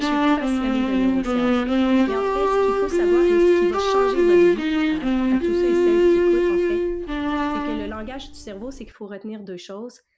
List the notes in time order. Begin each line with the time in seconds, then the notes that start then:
0.00 D4
0.39 C4
1.24 B3
1.66 C4
2.07 G4
2.91 F4
3.73 G4
4.14 F4
4.57 D#4
5.01 C4
5.40 F4
7.07 D4